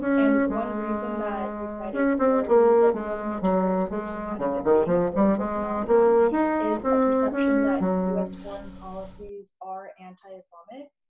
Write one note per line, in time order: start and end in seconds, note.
0.00 0.48 C#4
0.48 1.92 G#3
1.92 2.16 C#4
2.18 2.43 C4
2.48 2.93 A#3
2.93 3.41 G#3
3.41 3.89 F#3
3.89 4.38 G#3
4.38 4.62 C#3
4.64 4.85 D#3
4.85 5.10 F3
5.15 5.37 G3
5.37 5.86 G#3
5.87 6.30 A#3
6.30 6.79 D#4
6.83 7.31 C4
7.31 7.79 C#4
7.79 8.28 F#3